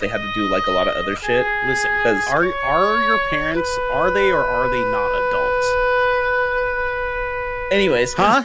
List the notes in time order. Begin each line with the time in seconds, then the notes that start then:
0.00 D#5
1.22 G#4
2.41 C#5
3.55 B4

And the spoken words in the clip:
they had to do like a lot of other shit Listen. because Are are your parents? Are they or are they not adults? Anyways Huh?